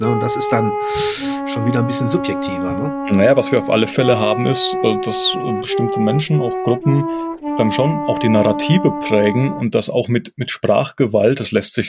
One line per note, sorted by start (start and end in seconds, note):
0.00 1.13 G#4
1.14 3.94 C#4
3.94 5.64 F#4
5.65 6.22 G4
6.26 6.79 F#4
6.79 7.35 E4
7.38 9.63 D4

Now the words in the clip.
Ne? Und das ist dann schon wieder ein bisschen subjektiver. Ne? Naja, was wir auf alle Fälle haben, ist, äh, dass bestimmte Menschen, auch Gruppen, ähm, schon auch die Narrative prägen und das auch mit, mit Sprachgewalt, das lässt sich